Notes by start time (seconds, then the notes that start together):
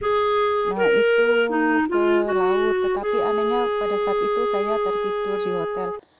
0.01 G#4
0.76 A#4
1.49 D#4
1.88 F4
2.24 F#4
3.00 G#4